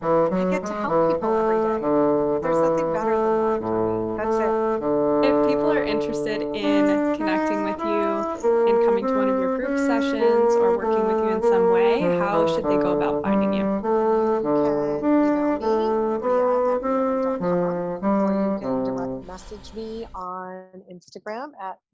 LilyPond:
\new Staff \with { instrumentName = "bassoon" } { \time 4/4 \tempo 4 = 100 e8 fis8 gis8 e8 a4 d4 | e4 a4 a,4 a4 | d2. d'4 | dis'4 e'4 ais4 c'4 |
cis'4 ais4 a4 ais4 | f8 e8 d4 g4 a4 | d4 d'4 a4 b4 | c'4 f4 g4 c4 | }